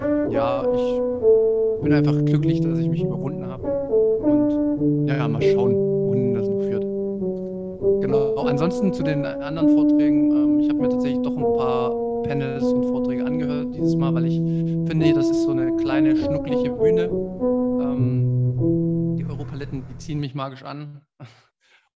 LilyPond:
\new Staff \with { instrumentName = "tuba" } { \time 4/4 \tempo 4 = 100 d'8 cis'8 b4 a4 d4 | e4 fis4 cis'8 a8 d'4 | d4 g2. | fis4 g8 a8 b4 cis'4 |
d'2 b4 ais4~ | ais4 b2 e4~ | e4 e'4. dis'8 cis'8 b8 | a8 fis8 b4 b,4 e4 | }